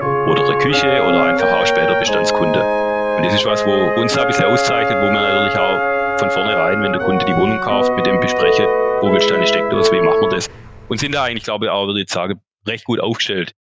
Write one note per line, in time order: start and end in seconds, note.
0.00 0.69 C#3
0.00 0.68 F4
0.00 0.71 G#4
0.00 0.68 C#5
0.68 1.06 C#4
0.68 1.37 G#4
0.68 2.07 C#5
0.68 1.39 F5
1.06 1.40 C4
1.37 2.06 A#3
1.37 2.05 A#4
1.37 2.05 G5
2.05 4.10 G#3
2.05 3.43 D#4
2.05 4.11 C5
2.05 3.41 G#5
3.44 7.02 G#4
3.44 4.13 D#5
4.10 7.00 C#4
4.10 7.70 C#5
4.10 6.98 F5
6.98 7.34 A#3
6.98 9.05 F#4
6.98 7.66 F#5
7.35 7.69 F#3
7.68 8.37 B3
7.68 9.74 B4
7.68 9.04 D#5
8.38 9.04 A3
9.04 9.72 G#3
9.04 10.41 E4
9.04 9.72 E5
9.72 10.44 A3
9.72 10.44 A4
9.72 10.41 C#5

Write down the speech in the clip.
oder eine Küche oder einfach auch später Bestandskunde. Und das ist was, wo uns da ein bisschen auszeichnet, wo wir natürlich auch von vornherein, wenn der Kunde die Wohnung kauft, mit dem besprechen, wo willst du deine Steckdose, wie machen wir das? Und sind da eigentlich, glaube ich, auch, würde ich sagen, recht gut aufgestellt.